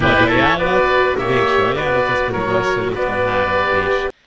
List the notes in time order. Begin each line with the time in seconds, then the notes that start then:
0.00 E4 G4 B4
0.27 A4 C#5
0.57 B3 F#4 B4 D5
1.17 A#3 G4 C#5 E5
1.75 B3 F#4 B4 D5
2.32 F#3 A#4 C#5
2.94 B3 B4 D5
3.52 G4